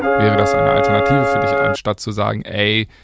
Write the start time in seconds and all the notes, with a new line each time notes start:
0.00 C#4 G#4 C#5 F5